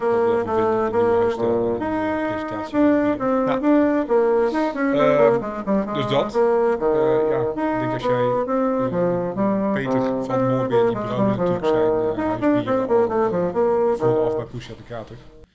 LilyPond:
\new Staff \with { instrumentName = "bassoon" } { \time 4/4 \tempo 4 = 133 ais4 a4 ais4 ais,4 | dis'2 d'4 c'4 | d'4 ais4 dis'8 cis'8 c'8 ais8 | gis8 g8 gis4 ais4 dis4~ |
dis8. dis'4 b4 c'4 f16~ | f8. g4 c4 c'4 ais16~ | ais16 gis8 g8 f8 dis4~ dis16 dis'8 d'8 | c'8 ais8 a8 f8 ais4 dis4 | }